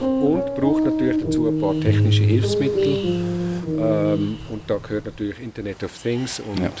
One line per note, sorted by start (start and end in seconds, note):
0.00 0.30 C4
0.34 0.61 C#4
0.61 1.22 D#4
1.23 1.84 D#3
1.85 2.42 G#2
2.42 2.72 G#3
2.73 3.02 G3
3.02 3.62 F3
3.62 4.23 D#3